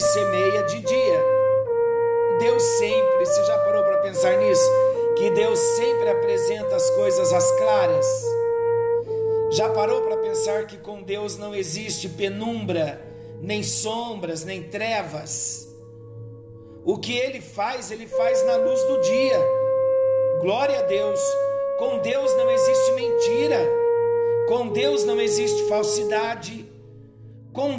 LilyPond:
\new Staff \with { instrumentName = "horn" } { \time 4/4 \tempo 4 = 73 d''4 c''4 ais'4. c''8 | d''4 c''4 ais'2 | c''2 ais'4 a'4~ | a'4 ais'2.~ |
ais'1~ | ais'2 c''2~ | c''4 cis''2 c''4 | ais'2 gis'2 | }